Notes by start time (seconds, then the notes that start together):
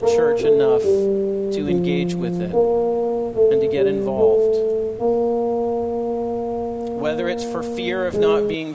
0.01 A#3
0.42 A3
0.83 G3
1.66 F3
2.52 A#3
3.34 A3
3.76 G3
4.16 A3
4.99 A#3
8.12 G#3